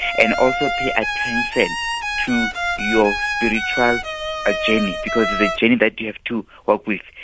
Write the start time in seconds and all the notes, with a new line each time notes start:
0.00 F5
1.01 G#5
1.51 A#5
2.02 G#5
2.27 F#5
2.54 F5
2.78 F#5
3.03 G#5
3.54 F#5
4.03 D#5
5.06 E5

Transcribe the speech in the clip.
and also pay attention to your spiritual uh, journey because it's a journey that you have to work with.